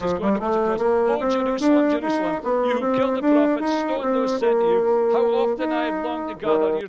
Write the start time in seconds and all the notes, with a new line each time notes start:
0.00 F3
0.21 G3
0.39 A3
0.78 A#3
1.20 C4
1.60 D4
2.01 D#4
2.43 B3
2.79 C4
3.20 D4
3.59 D#4
4.01 C4
4.40 A#3
5.57 D#4
6.43 D#3